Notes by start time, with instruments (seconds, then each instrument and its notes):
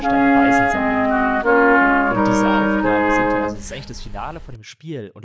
0.00 clarinet C#4, bassoon C#4, oboe G#4, flute F5
0.71 bassoon G#3, clarinet C4, flute D#5
1.09 oboe F#4
1.42 bassoon A#3, clarinet C#4, oboe F4, flute C#5
1.80 bassoon G#3
2.11 bassoon G3, clarinet D#4, oboe A#4
2.82 bassoon G#3, oboe G#4, flute C5